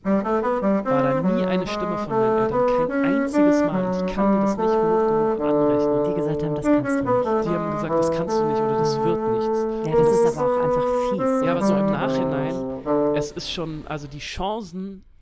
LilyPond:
\new Staff \with { instrumentName = "bassoon" } { \time 4/4 \tempo 4 = 145 g8 a8 b8 g8 c'4 fis4 | gis4 a4 b4 cis'4 | d'4 fis4 g4 a4~ | a4 d2. |
d'8 cis'8 b8 a8 gis4 e4 | a1 | ais4 b2 c'4 | g4 c2 d4 | }